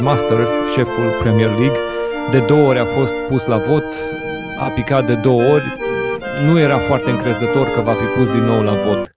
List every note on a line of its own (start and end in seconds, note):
0.00 0.46 D3
0.00 2.05 F4
0.00 0.84 A4
0.00 0.84 D5
0.46 0.85 D4
0.84 1.26 A3
0.84 1.25 C5
0.84 1.26 C5
1.25 3.31 A#3
1.25 5.37 A#4
1.25 2.08 D5
2.10 3.32 D4
2.10 3.31 F5
3.31 4.54 D#3
3.31 6.60 D#4
3.31 5.36 G5
4.55 4.94 D#4
4.94 5.35 D4
5.37 5.78 C4
5.37 5.78 C5
5.37 5.76 G#5
5.76 6.19 A#3
5.76 6.20 G4
5.76 6.17 G5
6.19 7.01 G#3
6.19 6.57 C5
6.19 7.02 F5
6.57 7.00 D4
6.57 7.19 A#4
7.00 7.23 G3
7.00 7.41 D#4
7.00 7.22 D#5
7.20 7.42 G#3
7.20 7.41 C5
7.20 7.85 F5
7.42 7.83 A#3
7.42 8.23 D4
7.42 7.63 A#4
7.63 7.84 G#4
7.84 8.25 B3
7.84 8.88 G4
7.84 8.26 G5
8.23 8.64 C4
8.23 8.65 C4
8.23 8.64 D#5
8.64 9.05 G3
8.64 9.05 B3
8.64 9.05 D5
8.88 9.05 F4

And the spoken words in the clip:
Masters, șeful Premier League, de două ori a fost pus la vot, a picat de două ori, nu era foarte încrezător că va fi pus din nou la vot.